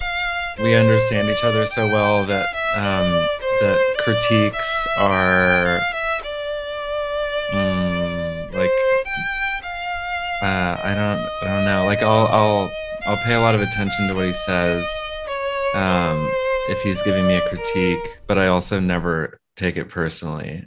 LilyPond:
\new Staff \with { instrumentName = "violin" } { \time 4/4 \tempo 4 = 106 f''4 c''4 d''4 g''4 | f''8 e''8 d''4 c''4 d''4 | e''4 g''4 f''8 e''8 d''4~ | d''2. c''4 |
g''4 f''2 dis''4~ | dis''2. f''4 | g''8 f''8 dis''2 cis''4 | c''2 d''4 ais'4 | }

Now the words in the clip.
we understand each other so well that um that critiques are mm, like uh, I don't I don't know. Like I'll I'll I'll pay a lot of attention to what he says um, if he's giving me a critique, but I also never take it personally.